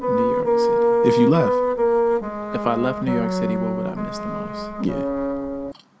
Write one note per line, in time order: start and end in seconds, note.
0.00 0.43 B3
0.43 1.32 A#3
1.32 1.76 B3
1.76 2.20 A#3
2.20 3.05 G#3
3.05 3.93 F#3
3.95 4.83 G#3
4.86 5.72 C#3